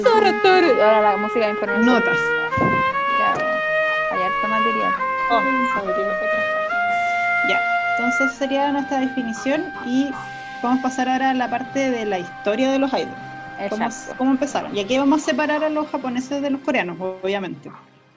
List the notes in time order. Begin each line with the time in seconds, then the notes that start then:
0.02 G#4
1.66 A#4
2.50 C5
2.92 C#5
3.35 D#5
4.12 C#5
4.98 C5
5.85 D#5
6.68 F5
8.34 G5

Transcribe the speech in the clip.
Ahora la música de información. Notas. Mira, hay harto material. Oh, se abrió otra página. Ya, entonces sería nuestra definición y vamos a pasar ahora a la parte de la historia de los idols. ¿Cómo, Exacto. cómo empezaron? Y aquí vamos a separar a los japoneses de los coreanos, obviamente.